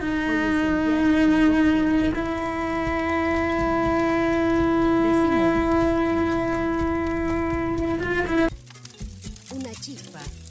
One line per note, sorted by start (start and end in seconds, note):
0.00 2.12 D#4
2.15 7.99 E4
7.99 8.25 F4
8.26 8.49 E4